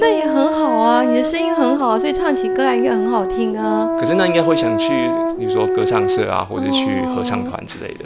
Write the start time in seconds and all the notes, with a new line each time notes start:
0.00 D#4
1.34 E4
1.80 F#4
3.57 E4
5.35 F#4